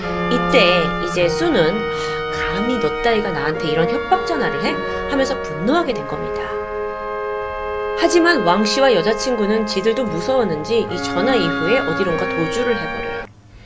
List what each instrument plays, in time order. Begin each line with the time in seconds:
0.00 double bass F3, trombone G#4, oboe D5 F5
1.17 double bass D#3, trombone A#4, oboe D#5 F#5
2.35 double bass D#4
3.53 double bass A#3, oboe C#5 F5
4.14 double bass G#3
4.71 double bass F#3, oboe D#5
5.87 double bass G#3, trombone G#4, oboe C5
10.89 double bass C#4, oboe C#5 F5
12.06 double bass C4, trombone A#4, oboe G5
12.66 double bass A#3